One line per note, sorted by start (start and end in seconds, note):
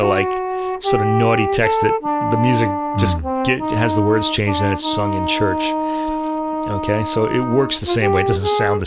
0.00 0.78 F#4
0.82 1.60 G4
1.60 1.99 A4
1.99 3.19 D4
3.20 3.57 C4
3.57 4.37 D#4
4.43 4.80 D4
4.80 7.80 D#4
7.83 7.98 F4
7.98 8.38 G4
8.40 8.80 G#4